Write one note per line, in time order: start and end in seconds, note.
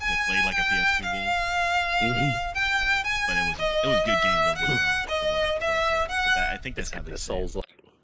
0.00 0.51 G#5
0.51 1.02 G5
1.02 2.54 F5
2.54 3.03 G5
3.03 3.54 G#5
3.58 4.06 D#5
4.06 4.55 E5
4.55 5.06 F#5
5.08 5.59 D#5
5.60 6.08 E5
6.08 6.59 F#5